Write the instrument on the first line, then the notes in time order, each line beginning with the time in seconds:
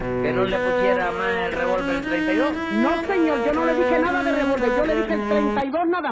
cello
0.00 B2
0.50 B3
1.00 A#3
1.54 B3
1.78 C#4
2.03 D#4
2.54 E4
3.04 A#3
3.54 B3
4.08 C#4
4.58 B3
4.86 A3
5.08 G#3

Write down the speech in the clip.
que no le pusiera más el revólver 32. No, señor, yo no le dije nada de revólver, yo le dije el 32 nada